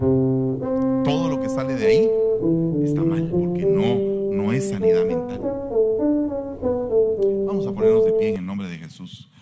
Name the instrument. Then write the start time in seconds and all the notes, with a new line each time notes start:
tuba
0.00 C3
0.61 C4
1.80 A3
2.41 E3
2.71 D3
2.97 E3
3.31 F3
3.60 G3
4.81 A3
5.09 B3
5.42 C#4
5.71 A3
5.98 D4
6.28 C#4
6.62 B3
6.89 A3
7.17 G3
7.79 A3